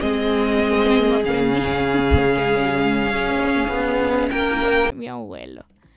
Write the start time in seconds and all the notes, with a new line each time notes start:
0.00 G#3 C4 G#4 D#5
1.23 C#3 C#4 F5
3.06 C#4
3.67 B3
4.29 A#3 A#4 G5